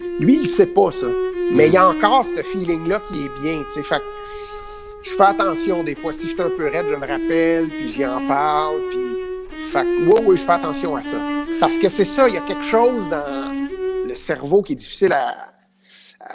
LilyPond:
\new Staff \with { instrumentName = "viola" } { \time 4/4 \tempo 4 = 136 f'2 fis'4 f'4 | dis'4 f'8 fis'8 gis'2~ | gis'2.~ gis'8 fis'8 | e'4. dis'8 e'8 fis'8 gis'4 |
e'4. dis'8 cis'4 fis'4~ | fis'4. dis'8 f'4 cis'4~ | cis'4 d'4 e'4 d'4~ | d'2 cis'4 fis'4 | }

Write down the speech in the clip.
lui, il sait pas ça. Mais il y a encore ce feeling-là qui est bien. Fait je fais attention des fois. Si je suis un peu raide, je le rappelle, puis j'y en parle. Puis, fait oui, oui, je fais attention à ça. Parce que c'est ça, il y a quelque chose dans le cerveau qui est difficile à,